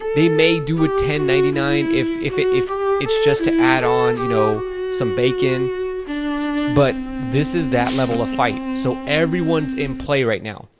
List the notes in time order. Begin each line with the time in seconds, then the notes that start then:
0.00 A4
0.77 G4
1.16 F#4
1.53 E4
2.29 F#4
2.67 G4
3.05 A4
3.39 E4
3.80 A4
4.16 G4
4.54 F#4
6.07 D4
6.87 C4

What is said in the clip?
They may do a 10.99 if if it, if it's just to add on, you know, some bacon. But this is that level of fight. So everyone's in play right now.